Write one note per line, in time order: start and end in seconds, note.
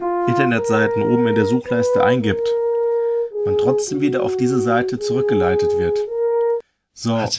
0.00 0.55 F4
0.55 1.65 A#4
1.65 2.20 B4
2.21 3.31 A#4
3.31 3.86 G#4
3.87 4.97 F#4
4.97 6.07 G#4
6.07 6.61 A#4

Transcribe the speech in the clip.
Internetseiten oben in der Suchleiste eingibt, man trotzdem wieder auf diese Seite zurückgeleitet wird. So, Was?